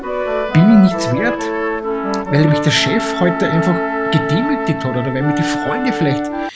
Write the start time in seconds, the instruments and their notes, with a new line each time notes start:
0.00 bassoon B3, clarinet F#4, oboe B4, flute D5
0.25 bassoon A3
0.45 bassoon G#3, clarinet B3, flute E5
0.66 bassoon F#3
0.90 bassoon E3, clarinet E4, oboe A4
1.14 oboe G#4, flute D5
1.36 bassoon A3, oboe A4, flute C#5
1.82 clarinet C#4, oboe E4, flute A4
2.03 bassoon G3
2.24 bassoon F#3, clarinet D4, oboe A4, flute D5
2.49 bassoon D3
2.69 bassoon A3, clarinet C#4, flute E5
5.15 clarinet D4, bassoon D4, flute F#5
5.61 bassoon D3
6.06 bassoon D4
6.28 clarinet E4, flute G5